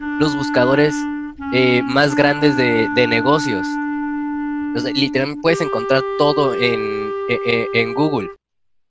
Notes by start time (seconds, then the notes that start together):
0.00 D4
1.37 C#4
2.05 D4
5.45 G4